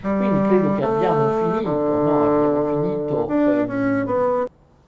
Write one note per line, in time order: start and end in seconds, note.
0.03 0.81 G3
0.81 1.62 A3
1.64 3.26 D3
3.27 3.67 D4
3.67 4.05 C#4
4.05 4.46 B3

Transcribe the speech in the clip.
Quindi credo che abbiamo finito, no? abbiamo finito, um,